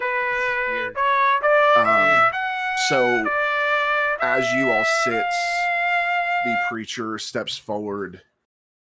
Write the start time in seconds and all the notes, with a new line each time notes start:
0.00 B4
0.95 C#5
1.42 D5
1.84 E5
2.32 F#5
3.24 D5
4.19 E5
5.10 F5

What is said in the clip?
this is weird. Um, Eh. so as you all sit, the preacher steps forward.